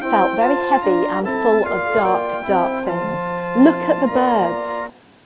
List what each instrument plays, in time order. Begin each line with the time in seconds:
0.00 trombone C4, tuba E4, horn C5, trumpet G5
0.40 trombone F4, tuba F4, trumpet A5
0.82 tuba D4, horn D5, trumpet A#5
1.24 tuba C4, trombone E4, horn A4, trumpet A5
1.62 tuba A#3, trombone F4, horn D5, trumpet F5
1.86 tuba A3
2.03 tuba A#3, trumpet G5
2.42 tuba C4, trombone E4, horn C5
2.85 tuba F3, trombone F4, trumpet A5
4.06 tuba A#3, horn D5, trumpet A#5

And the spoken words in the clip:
felt very heavy and full of dark, dark things. Look at the birds,